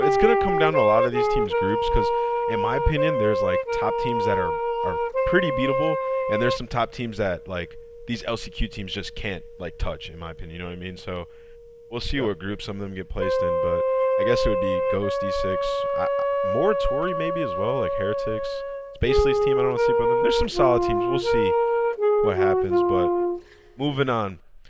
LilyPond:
\new Staff \with { instrumentName = "saxophone" } { \time 4/4 \tempo 4 = 82 g'4 c''8 gis'8 ais'2 | c''4 ais'2 c''4~ | c''4 ais'2.~ | ais'1~ |
ais'2 c''2~ | c''8 cis''2.~ cis''8~ | cis''2 gis'4 ais'4 | f'4 ais'4 gis'8 fis'8 f'4 | }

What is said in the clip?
It's gonna come down to a lot of these teams' groups because, in my opinion, there's like top teams that are are pretty beatable, and there's some top teams that like these LCQ teams just can't like touch. In my opinion, you know what I mean. So we'll see Yeah. what group some of them get placed in, but I guess it would be Ghost E6, I, I- Moratori maybe as well, like Heretics, Space Spacely's team. I don't want to sleep on them. There's some solid teams. We'll see what happens, but moving on.